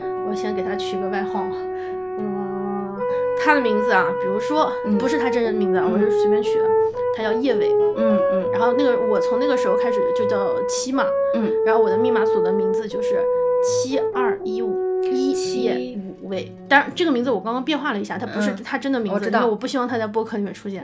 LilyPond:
\new Staff \with { instrumentName = "horn" } { \time 4/4 \tempo 4 = 121 fis'1~ | fis'2 b'2~ | b'2 ais'4 fis'4 | gis'4 a'4 b'8 a'8 gis'4 |
cis''4 b'2.~ | b'2 cis''4 a'4~ | a'2 b'2 | a'8 g'8 fis'2. | }